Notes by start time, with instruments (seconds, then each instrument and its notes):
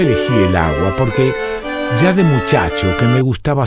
0.00 cello D4, viola F#4, violin A4 D5
0.26 violin B4
0.52 cello C4, viola G4, violin C5 E5
1.07 cello B3, viola A4, violin F#5
1.36 cello A3
1.60 cello B3, viola D4, violin D5 G5
2.14 cello C#4, viola A4, violin E5 A5
2.69 cello D4, violin D5 F5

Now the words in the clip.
elegí el agua porque ya de muchacho que me gustaba